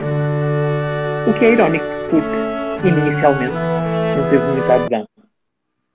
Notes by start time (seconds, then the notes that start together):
0.00 D3 F#4 A4 D5
1.39 D4
2.09 A3 C#4 E5
2.79 D3 D4 F#5
3.13 C#4
3.49 E3 B3 E5
3.83 A3
4.18 B3 G#4
4.56 D5